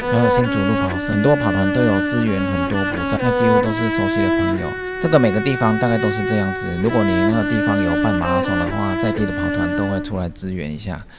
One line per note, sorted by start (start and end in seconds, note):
0.00 0.44 B3
0.44 0.90 C#4
0.92 2.26 D4
2.26 2.72 C#4
2.73 2.96 D4
2.96 3.19 C#4
3.20 3.64 B3
3.64 4.56 E4
4.57 6.86 F#4
6.88 7.31 E4
7.31 8.22 D4
8.23 8.44 C4
8.44 8.66 D4
8.70 9.15 E4
9.18 10.10 D4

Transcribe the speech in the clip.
还有新竹路跑社，很多跑团都有资源，很多不在，那几乎都是熟悉的朋友。这个每个地方大概都是这样子。如果你那个地方有办马拉松的话，在地的跑团都会出来支援一下。